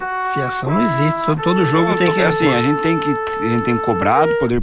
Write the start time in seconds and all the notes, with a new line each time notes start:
0.00 F#4
0.68 E4
1.37 A4
4.14 A#4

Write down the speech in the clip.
Fiação não existe, todo, todo jogo Não, tem que assim, repor. a gente tem que a gente tem cobrado poder